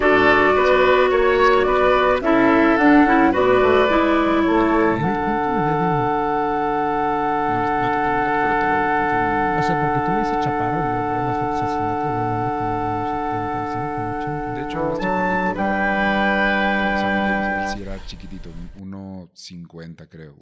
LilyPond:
<<
  \new Staff \with { instrumentName = "flute" } { \time 4/4 \tempo 4 = 108 d''2 cis''4 d''4 | e''4 fis''4 d''2 | cis''4 fis''2.~ | fis''1~ |
fis''1~ | fis''1~ | fis''2. a''4 | g''1 | }
  \new Staff \with { instrumentName = "oboe" } { \time 4/4 a'4 b'4 cis''4 b'4 | a'2 b'2 | a'1~ | a'1~ |
a'1~ | a'1~ | a'1 | b'1 | }
  \new Staff \with { instrumentName = "clarinet" } { \time 4/4 fis'1 | e'4 d'8 e'8 fis'4 e'4~ | e'4 d'2.~ | d'1~ |
d'1~ | d'1~ | d'1~ | d'1 | }
  \new Staff \with { instrumentName = "bassoon" } { \time 4/4 d'4 b4 ais4 b4 | cis'4 d'8 cis'8 b8 a8 gis4 | a4 d2.~ | d1~ |
d1~ | d1~ | d2~ d8 e8 fis4 | g1 | }
>>